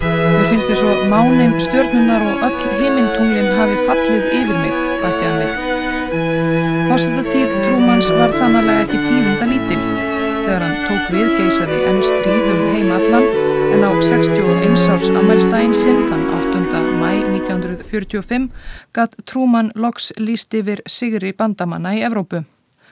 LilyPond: <<
  \new Staff \with { instrumentName = "violin" } { \time 4/4 \tempo 4 = 108 e''4 dis''4 gis''2~ | gis''4 fis''2 gis''4~ | gis''4 fis''2 gis''4~ | gis''4 cis''4 d''4 e''4 |
fis''4 e''2 fis''4 | e''4 d''2 cis''4 | b'2 cis''4 a'4 | gis'4 fis'2. | }
  \new Staff \with { instrumentName = "violin" } { \time 4/4 b'1 | cis''2 b'2 | cis''2 b'2~ | b'4 a'2.~ |
a'1~ | a'4 b'2 a'4~ | a'4 gis'2 fis'4 | e'2 dis'2 | }
  \new Staff \with { instrumentName = "viola" } { \time 4/4 gis'4 fis'4 e'2~ | e'2 dis'4 e'4~ | e'2 dis'4 e'4~ | e'2 fis'4 e'4 |
d'4 cis'2 d'4 | e'4 fis'4 e'2 | fis'4 e'4 cis'2 | b4 cis'4 b2 | }
  \new Staff \with { instrumentName = "cello" } { \time 4/4 e4 b4 e4 e'8 dis'8 | cis'8 b8 a4 b4 e'8 dis'8 | cis'8 b8 a4 b4 e4~ | e4 a8 g8 fis8 e8 d8 cis8 |
d4 a,4 a4 d'4 | cis'4 b8 a8 gis4 a4 | d4 e4 f4 fis4 | gis4 ais4 b2 | }
>>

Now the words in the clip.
Mér finnst þess að mánin, stjörnunar og öll heimintunglin hafi fallið yfir mig, bætti hann við. Fórsetatíð Trúmans var sannarlega ekki tíðinda lítil. Þegar hann tók við geysaði enn stríðum heim allan en á 61 árs amaristægin sinn þann 8. mæ 1945 gatt Trúman loks líst yfir sigri bandamanna í Evrópu.